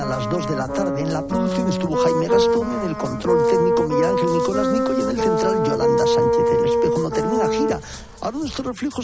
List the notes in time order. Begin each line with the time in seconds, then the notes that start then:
0.00 G#3
0.66 C#3
1.29 F#3
1.90 B3
2.27 A#3
2.58 G#3
3.25 A#3
3.88 B3
4.50 C4
5.16 A3
5.79 A#3
7.10 A3